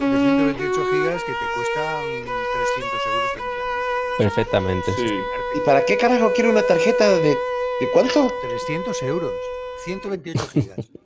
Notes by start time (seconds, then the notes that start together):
0.00 C#4
0.58 F#4
1.12 A#4
2.26 B4
2.80 C#5
3.38 B4
4.22 A#4
4.47 B4